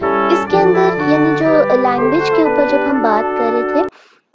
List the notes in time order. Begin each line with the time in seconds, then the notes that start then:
0.00 G3 C#4 E4 A4
0.46 F3 D4 A4 D5
0.73 E4
0.97 D3 F#4
1.44 G3 G4 B4
1.94 A3 A4 C5
2.19 F#4
2.31 E4
2.43 B3 D4 B4
2.67 G4
2.92 D4 F#4 A4